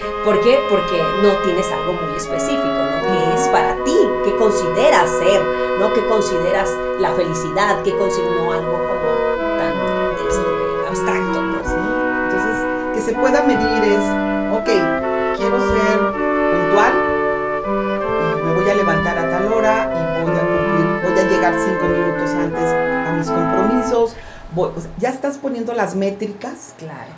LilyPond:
<<
  \new Staff \with { instrumentName = "flute" } { \time 4/4 \tempo 4 = 80 dis''2. e''4 | fis''4 dis''2.~ | dis''2~ dis''8 cis''4 dis''8~ | dis''8 e''8 dis''8 cis''2 b'8~ |
b'4. fis''4 e''4.~ | e''8 d''2.~ d''8~ | d''4. e''4. d''4 | c''2 b'4 a'4 | }
  \new Staff \with { instrumentName = "oboe" } { \time 4/4 c''2. cis''4~ | cis''4 b'2.~ | b'2~ b'8 cis''4 b'8~ | b'2~ b'8 ais'4 fis'8~ |
fis'4. b'2 g'8 | a'8 ais'4 a'2 b'8 | c''8 d''4. c''8 b'8 a'4~ | a'2 gis'4 e'4 | }
  \new Staff \with { instrumentName = "clarinet" } { \time 4/4 gis'1 | fis'1~ | fis'1~ | fis'8 e'8 fis'8 gis'4 fis'8 e'8 dis'8~ |
dis'4. d'2 e'8 | fis'8 g'4 fis'2 g'8~ | g'2. f'4 | e'4 f'8 d'8 b8 c'16 d'16 c'4 | }
  \new Staff \with { instrumentName = "bassoon" } { \time 4/4 gis2. cis'4 | ais4 b2.~ | b2~ b8 ais4 b8 | ais8 gis8 fis8 e4 fis4 b,8~ |
b,4. b8 a8 g4 c'8~ | c'8 g4 d'4 d4 g8 | a8 b8 g8 c'8 c4 f8 g8 | a4 d4 e4 a,4 | }
>>